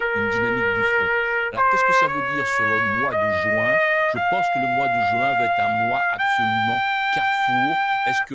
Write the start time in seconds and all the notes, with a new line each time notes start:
0.00 A#4
1.56 C5
2.07 C#5
3.11 D#5
4.15 F5
6.18 G5